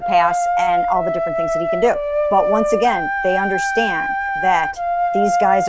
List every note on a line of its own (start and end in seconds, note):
0.00 0.94 F5
0.94 1.89 E5
1.90 2.84 D5
2.84 4.74 G5
4.75 5.68 F5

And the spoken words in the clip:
pass and all the different things that he can do. But once again, they understand that these guys